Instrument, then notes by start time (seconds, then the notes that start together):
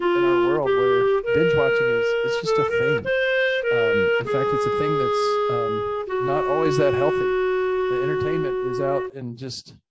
clarinet
0.00 F4
0.63 G4
1.23 A#4
2.44 A4
2.69 A#4
3.04 C5
3.63 A#4
4.24 G#4
6.06 F#4